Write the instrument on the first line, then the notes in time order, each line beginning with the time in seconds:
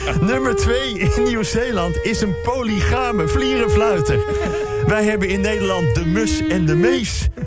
viola
0.00 G4
1.00 G#4
1.36 A#4
2.67 G#4
5.33 A#4
6.00 D#4
6.67 F4